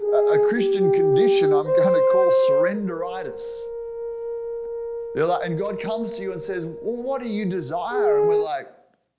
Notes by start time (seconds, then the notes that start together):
0.00 G#4
0.55 G4
1.64 C5
2.73 A#4
7.90 G#4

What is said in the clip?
a, Christian condition I'm going to call surrenderitis. Like, and God comes to you and says, Well, what do you desire? And we're like,